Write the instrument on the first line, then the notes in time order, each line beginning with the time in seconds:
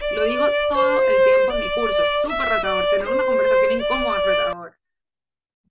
violin
0.00 D5
0.74 C5
1.49 D5
2.29 E5
2.63 D5
3.05 C5
3.79 D5